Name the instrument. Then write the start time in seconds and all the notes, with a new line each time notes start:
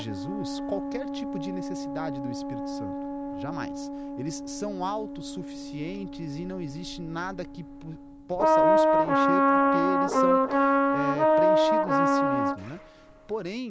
trombone
0.00 C#4
8.40 D#4
9.07 C#4
10.13 C4
10.49 C#4
11.17 D#4
11.87 C#4